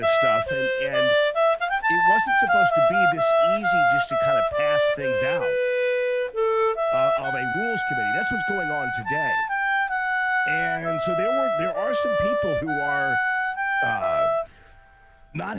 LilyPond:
\new Staff \with { instrumentName = "clarinet" } { \time 4/4 \tempo 4 = 133 e''4 c''4 d''4 e''8 f''16 g''16 | a''4 g''8 f''8 e''8 f''8 e''4 | f''4 e''4 d''4 c''4 | b'2 a'4 e''4 |
fis''1 | a''4 g''4 fis''2 | e''2 d''2 | fis''2 g''4 e''4 | }